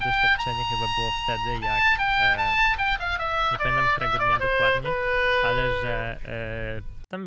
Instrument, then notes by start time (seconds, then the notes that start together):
oboe
0.00 G5
0.38 A#5
1.61 A5
1.98 G5
2.37 A5
2.78 G5
2.99 F5
3.18 E5
3.58 D5
3.99 E5
4.19 D5
4.39 C5
4.84 B4